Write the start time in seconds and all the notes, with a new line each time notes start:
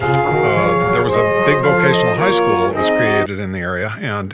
0.00 C#3 F4 G#4 F5
0.27 D#3 F#4
0.54 F3 G#4 C#5
0.84 F#3
1.07 G#3 C5 D#5
1.37 F#3
1.62 F3 A4 F5
1.91 D#5
2.16 A#3 F4 A#4 C#5
2.72 C4 D#4 G#4 D#5
3.01 F#4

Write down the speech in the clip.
uh, there was a big vocational high school that was created in the area, and